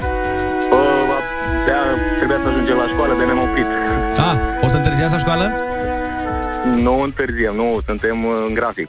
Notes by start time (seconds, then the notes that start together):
0.00 D#4 F#4 B4 F#5
1.14 E4 G#5
1.71 D#4
2.28 C#4 C#5
2.86 B3
3.40 A3 F#5
4.54 B3 B4
5.68 D#4
6.24 A4